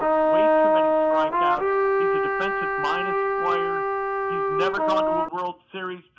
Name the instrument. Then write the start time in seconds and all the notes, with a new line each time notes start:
trombone
0.00 D#4
1.31 F4
1.59 G4
4.76 D#4